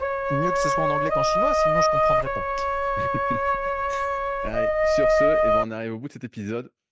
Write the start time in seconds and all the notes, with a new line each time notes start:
0.00 C#5
1.09 D#5
2.24 C#5
4.52 D#5